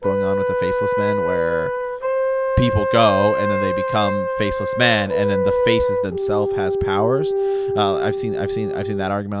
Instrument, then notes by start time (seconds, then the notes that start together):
horn
0.02 B4
2.01 C5
5.08 B4
6.10 G4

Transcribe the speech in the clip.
going on with the faceless men where people go and then they become faceless men and then the faces themselves has powers. Uh, i've seen i've seen i've seen that argument